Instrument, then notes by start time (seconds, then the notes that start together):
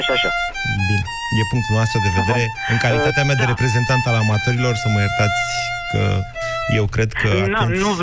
violin
0.00 F5
0.54 G5
0.78 G#5
1.05 A#5
1.55 A5
2.55 G5
3.56 A5
4.07 G5
4.19 A5
4.32 G5
4.56 F5
6.34 E5